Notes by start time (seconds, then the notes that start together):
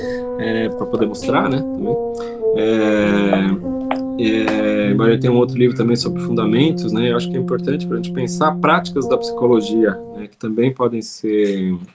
0.00 B3
1.21 C4
1.83 A#3
2.39 A3
3.01 F3
3.62 C4
4.82 C3
6.02 F3
9.01 A#3